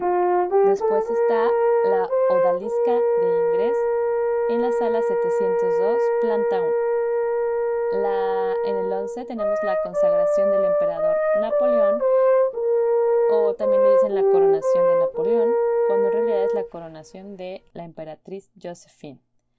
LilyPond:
\new Staff \with { instrumentName = "horn" } { \time 4/4 \tempo 4 = 115 f'4 g'8 a'8 ais'2 | c''4 ais'2.~ | ais'1~ | ais'1~ |
ais'2 dis''4 d''4~ | d''4 dis''4 d''4 c''4 | ais'2 c''4 g'4 | c''4 ais'2. | }